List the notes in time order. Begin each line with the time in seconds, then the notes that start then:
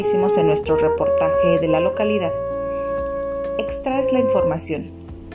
0.00 G#4
0.66 A#4
0.98 C#5
1.65 C5
1.92 C#5
3.92 C5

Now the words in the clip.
hicimos en nuestro reportaje de la localidad, extraes la información.